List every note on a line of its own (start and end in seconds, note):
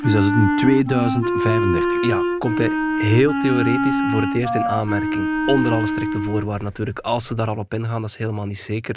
0.00 0.81 D4
0.83 1.20 C4
1.20 2.41 F4
2.41 3.22 D#4
3.23 4.41 C#4
4.41 4.82 A#3
4.84 6.46 D#4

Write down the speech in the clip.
Dus dat is in 2035. Ja, komt hij heel theoretisch voor het eerst in aanmerking. Onder alle strikte voorwaarden natuurlijk. Als ze daar al op ingaan, dat is helemaal niet zeker.